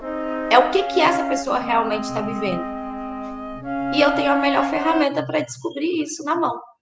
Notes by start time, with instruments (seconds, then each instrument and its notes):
0.00 bassoon C4, clarinet D#4, oboe G#4, flute D#5
0.72 bassoon C#4, clarinet C#4, flute F5
1.46 bassoon G#3, clarinet C4, flute D#5
3.60 bassoon C#4, clarinet C#4, flute F5
4.34 oboe C#5
4.70 clarinet D#4, oboe C5, flute F#5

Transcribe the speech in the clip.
É o que que essa pessoa realmente está vivendo e eu tenho a melhor ferramenta para descobrir isso na mão.